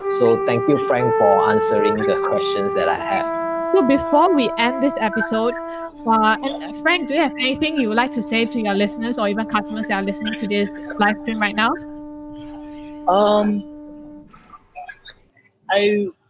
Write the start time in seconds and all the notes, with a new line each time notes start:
0.00 G4
0.98 A4
1.98 G4
2.97 E4
5.91 D4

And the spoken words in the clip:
So thank you, Frank, for answering the questions that I have. So before we end this episode, uh, and uh, Frank, do you have anything you would like to say to your listeners or even customers that are listening to this live stream right now? Um, I